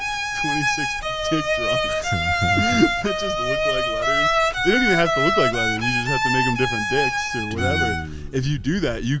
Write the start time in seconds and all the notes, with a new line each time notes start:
0.00 G#5
1.01 D#5
2.03 F5
3.05 D#5
4.02 E5
4.53 F#5
5.05 E5
5.53 F#5
5.81 G#5
6.05 A5
6.55 G#5
7.57 F#5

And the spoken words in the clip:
26 dick drawings that just look like letters. They don't even have to look like letters. You just have to make them different dicks or whatever. Dude. If you do that, you